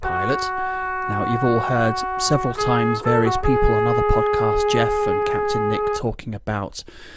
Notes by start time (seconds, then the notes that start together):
0.03 F#4
2.57 G#4
3.04 A4
3.25 F#4
3.43 G#4